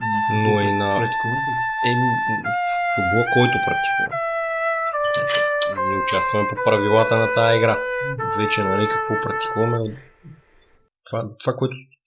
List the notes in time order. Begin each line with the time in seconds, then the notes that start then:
0.00 A5
2.44 F5
3.26 G5
4.10 E5
4.92 D5
5.76 C5
6.56 B4
8.18 A4